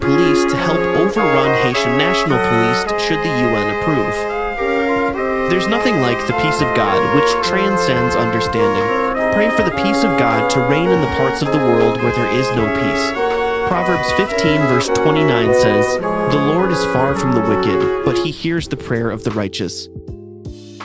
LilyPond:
<<
  \new Staff \with { instrumentName = "trumpet" } { \time 4/4 \tempo 4 = 105 gis'4 cis''4 f''8 dis''8 e''4 | fis''4 dis''2~ dis''8 f''8~ | f''4 dis''2 f''8 dis''8 | cis''4 c''2 cis''4 |
dis''4 f''2 fis''4 | gis''2 e''4 fis''4 | dis''4 e''4 fis''8 e''8 dis''4 | cis''4 b'4 a'4 gis'4 | }
  \new Staff \with { instrumentName = "viola" } { \time 4/4 f'4 gis'4 cis''8 c''8 cis''4 | dis''4 c''2. | ais'4 c''2. | ais'4 a'2 ais'4 |
gis'2. ais'4 | gis'4 c''4 cis''2 | b'4 ais'8 gis'8 fis'2 | gis'2~ gis'8 fis'4 f'8 | }
  \new Staff \with { instrumentName = "trombone" } { \time 4/4 cis'2 gis'8 fis'8 gis'4 | a'4 gis'2. | g'8 f'8 g'4 gis'8 g'8 f'4~ | f'1 |
dis'4 cis'2. | dis'4 gis'2 fis'4~ | fis'4 e'4 cis'4 b4 | gis4 cis'2. | }
  \new Staff \with { instrumentName = "bassoon" } { \time 4/4 cis'4 f4 dis4 cis4 | fis4 gis2. | cis'4 c'4 gis4 a4 | ais4 f2 ais8 c'8~ |
c'4 cis'4 b4 ais4 | c'4 gis4 cis'4 ais4 | b4 cis'4 ais4 b4 | f2 fis4 cis4 | }
>>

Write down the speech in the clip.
police to help overrun Haitian National Police should the UN approve. There's nothing like the peace of God, which transcends understanding. Pray for the peace of God to reign in the parts of the world where there is no peace. Proverbs 15, verse 29 says, The Lord is far from the wicked, but he hears the prayer of the righteous.